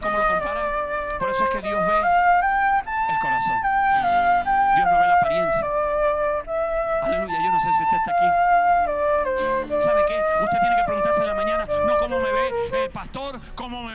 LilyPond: \new Staff \with { instrumentName = "flute" } { \time 4/4 \tempo 4 = 149 dis''4 d''2 c''4 | dis''4 f''4 g''4 a''4~ | a''4 g''4 f''4 g''4 | f''4 e''4 d''2 |
e''2 a''2 | f''2 d''4 c''4 | d''4 dis''4 f''4 d''4 | dis''4 d''4 c''4 ais'8 c''8 | }